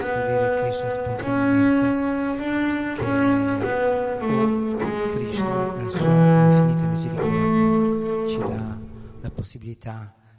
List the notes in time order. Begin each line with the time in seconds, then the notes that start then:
0.00 B3
1.21 C#4
2.39 D4
3.02 C#4
3.63 B3
4.21 A3
4.82 G#3
5.37 F#3
5.99 E3
7.22 A3